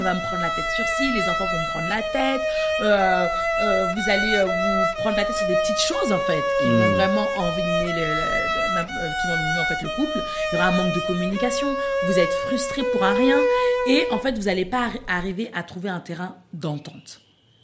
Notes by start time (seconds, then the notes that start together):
0.00 E5
1.98 D#5
2.98 E5
3.95 F#5
4.46 E5
4.94 D#5
5.92 C#5
7.39 D#5
7.86 E5
8.87 F#5
9.84 D#5
11.33 C#5
12.79 B4